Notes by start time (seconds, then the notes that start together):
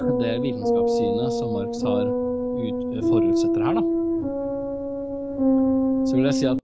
0.00 B3
0.61 A#3
1.80 B3
3.01 E4
4.21 C#4
5.37 C4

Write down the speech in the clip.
det vitenskapssynet som Marx har ut, forutsetter her, da, så vil jeg si at